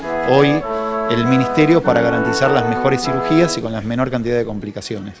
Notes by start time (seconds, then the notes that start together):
0.00 E3 B3 G#4 E5
0.34 D5
0.59 A3 E4 C#5
1.21 G#3 B3 B4
1.81 F#3 C#4 F#4 A4
2.11 E3
2.42 D#3 B3
2.72 B2
3.01 E3 E4 G#4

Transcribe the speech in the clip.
hoy el Ministerio para garantizar las mejores cirugías y con la menor cantidad de complicaciones.